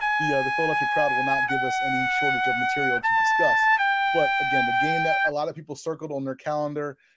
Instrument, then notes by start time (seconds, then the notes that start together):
trumpet
0.00 G#5
1.48 F#5
3.02 A5
3.78 G5